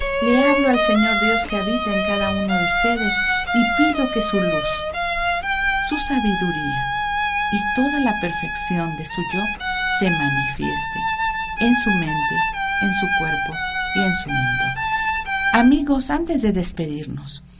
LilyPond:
\new Staff \with { instrumentName = "violin" } { \time 4/4 \tempo 4 = 122 cis''4. dis''8 f''4 dis''4~ | dis''4 f''4 fis''4 f''4 | dis''2 f''4 g''4 | gis''1~ |
gis''2~ gis''8 ais''8 gis''8 fis''8~ | fis''8 gis''4 a''2 gis''8~ | gis''8 a''4 g''2 fis''8~ | fis''4 g''4 a''4 g''4 | }